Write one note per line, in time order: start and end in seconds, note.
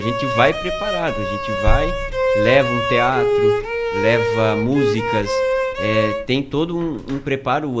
0.00 0.51 C#5
0.51 1.03 D#5
1.06 2.11 C#5
2.12 2.59 C5
2.59 3.11 C#5
3.13 3.64 G#4
3.64 4.68 A#4
4.74 4.96 G#4
4.96 5.22 A#4
5.24 5.74 C5
5.74 6.26 C#5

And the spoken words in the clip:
gente vai preparado, a gente vai, leva um teatro, leva músicas, é, tem todo um, um preparo